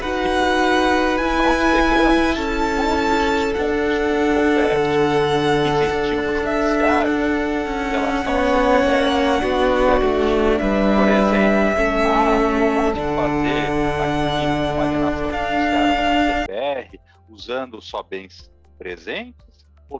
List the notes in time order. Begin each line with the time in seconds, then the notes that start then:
0.00 D#4 F#4 B4 F#5
1.17 E4 G#5
2.35 C#4 A4 A5
3.54 D4 F#5
4.71 D3
5.89 D4
6.45 E5
7.05 F#5
7.65 C#4
8.24 B3 C#4 C#5
8.83 A#3
9.39 B3 D4 F#4
10.01 A3
10.58 G3 B4 E5
11.75 A3 C#4 A4
12.94 D3 D4 F#5
15.30 D4 F5